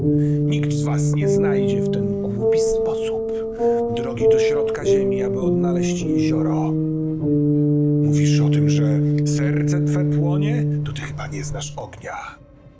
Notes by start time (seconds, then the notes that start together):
0.00 D3
1.19 G3
2.39 A3
3.57 A#3
4.18 A3
4.83 G3
5.40 F3
6.01 D#3
7.21 D3